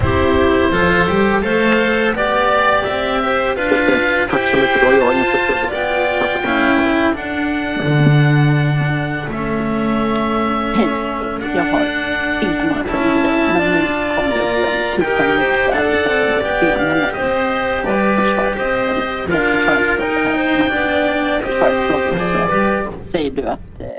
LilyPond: <<
  \new Staff \with { instrumentName = "oboe" } { \time 4/4 \tempo 4 = 84 c''2 f''4 d''4 | e''4 f''4 g''4 a''4 | g''2 fis''2~ | fis''4 e''2. |
fis''2 a''2 | ais''4 g''4 fis''4 g''8 f''8 | dis''4 d''4 dis''4 f''4 | g''2 dis''4 d''4 | }
  \new Staff \with { instrumentName = "clarinet" } { \time 4/4 g'4 a'4 c''4 d''4~ | d''8 c''8 b'4 c''2 | d''4 f''8 a'2~ a'8~ | a'1~ |
a'2. d''4~ | d''4 ais'8 c''8 d''2 | c''4 b'4 c''4 ais'4~ | ais'8 c''8 d''4 c''4. b'8 | }
  \new Staff \with { instrumentName = "cello" } { \time 4/4 e'4 f'8 g'8 a'4 g'4~ | g'4 f'4 g'4 f'4~ | f'4 e'4 d'2~ | d'4 cis'2. |
d'2 e'4 f'4~ | f'4 g'4 a'4 g'4~ | g'2. f'4 | dis'4 d'4 g'4 gis'8 g'8 | }
  \new Staff \with { instrumentName = "double bass" } { \time 4/4 c'4 f8 g8 a4 b4 | c'4 d'4 e'4 f'4 | b4 cis'4 d'4 d4~ | d4 a2. |
d'2 cis'4 d'4 | ais4 dis'4 d'8 c'8 b4 | c'4 g4 c'4 d'4 | dis'4 b4 c'4 f8 g8 | }
>>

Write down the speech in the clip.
att vi, det var efter klubben. Okej, tack så mycket. Då har jag inga fler frågor. Kanske någon annan har det. Hej. Hej. Jag har inte många frågor till dig, men nu kom det upp en tidsangivelse här beträffande Benjamin på försvarets, eller medförsvarens frågor här, eller Michaels försvarets frågor, så säger du att eh,